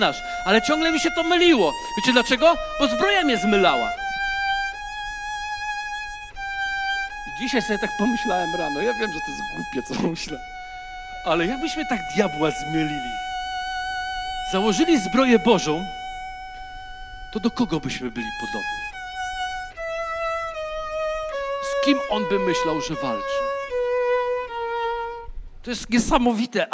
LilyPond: \new Staff \with { instrumentName = "violin" } { \time 4/4 \tempo 4 = 76 f''2 ais''4 dis''4 | f''4 g''4 gis''2 | g''4 gis''2.~ | gis''4 fis''2.~ |
fis''1~ | fis''2. gis''4 | fis''4 e''4 dis''4 cis''4 | b'4 cis''4 b'4 ais'4 | }